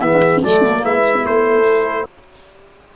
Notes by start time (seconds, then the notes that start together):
0.00 E3 B3 G#4 E5
0.42 F#3 A3 A4 D5
0.82 G#3 E4 B4 E5
1.24 A3 A4 C5